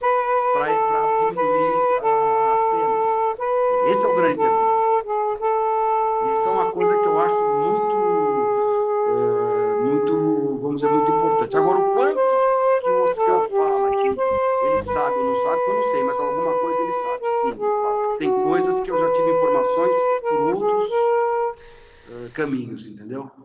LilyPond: \new Staff \with { instrumentName = "saxophone" } { \time 4/4 \tempo 4 = 89 b'4 a'4 b'4 a'4~ | a'4 b'4. a'4 gis'8 | a'2 gis'2~ | gis'1 |
a'4 g'4 c''4 b'8 a'8 | g'4 c''4 b'2~ | b'4. ais'8 gis'4 fis'4 | b'2 ais'8 gis'8 ais'4 | }